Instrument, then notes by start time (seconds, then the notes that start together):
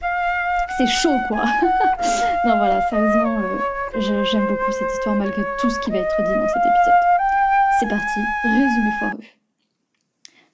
flute
0.01 F5
0.66 F#5
1.32 G#5
1.62 F#5
1.97 F5
2.92 D#5
3.24 C#5
3.92 C5
5.22 C#5
5.89 D#5
6.53 F5
7.17 G5
7.83 G#5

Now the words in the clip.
c'est chaud, quoi. non, voilà, sérieusement, j'aime beaucoup cette histoire malgré tout ce qui va être dit dans cet épisode. C'est parti, résumé foireux.